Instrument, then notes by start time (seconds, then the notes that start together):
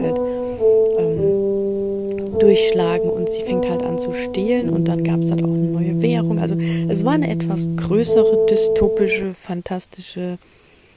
tuba
0.00 B3
0.58 A3
1.16 G3
2.32 A3
3.46 B3
4.61 E3
8.06 A3